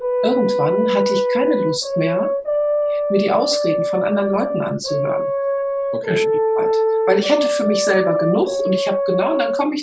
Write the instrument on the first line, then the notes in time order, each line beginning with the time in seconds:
horn
0.00 B4
1.82 C#5
2.44 D5
4.84 C#5
6.03 A4
7.23 D5
8.44 C#5